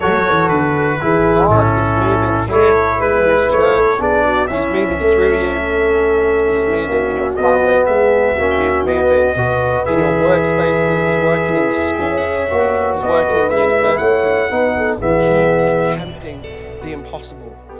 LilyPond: <<
  \new Staff \with { instrumentName = "trumpet" } { \time 4/4 \tempo 4 = 120 cis''4 b'2 a'4~ | a'4 cis''4 b'4 cis''4 | d''4 e''2.~ | e''2~ e''8. dis''4 e''16~ |
e''4.~ e''16 dis''2 e''16~ | e''1~ | e''2 dis''4 e''4 | fis''2 e''2 | }
  \new Staff \with { instrumentName = "horn" } { \time 4/4 a'2 gis'4 e'4~ | e'4 a'4 b'4. a'8 | gis'8 fis'8 e'4 a'2~ | a'4.~ a'16 fis'2 gis'16~ |
gis'8. fis'2 b'4~ b'16~ | b'1 | cis''2 b'2 | cis''4 b'8 a'8 gis'2 | }
  \new Staff \with { instrumentName = "trombone" } { \time 4/4 fis'2 e'4 cis'4~ | cis'4 e'2. | d'4 cis'2.~ | cis'2~ cis'8. b4~ b16~ |
b8. cis'4 b4 fis'4 gis'16~ | gis'1~ | gis'4 fis'2 e'4~ | e'4 dis'4 b2 | }
  \new Staff \with { instrumentName = "tuba" } { \time 4/4 fis8 e8 d4 e4 a,4~ | a,4 a4 gis4 a4 | b4 cis'4 a2~ | a4.~ a16 ais4 b4 gis16~ |
gis8. ais4 b4 b,4 e16~ | e2. e'4 | cis'4 ais4 b8 a8 gis4 | a4 b4 e2 | }
>>